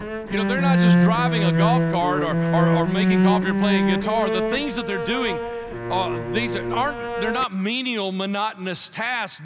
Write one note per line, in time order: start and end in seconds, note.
0.00 0.26 A3
0.29 0.57 G3
0.57 1.14 F3
1.14 2.00 E3
2.00 2.29 D3
2.30 2.84 E3
2.84 3.42 F#3
3.44 4.01 G3
4.02 4.59 A3
4.59 5.71 A#3
5.71 6.84 A#2
6.84 7.41 A#3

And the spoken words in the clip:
You know, they're not just driving a golf cart or, or, or making coffee or playing guitar. The things that they're doing, uh, these aren't, they're not menial, monotonous tasks.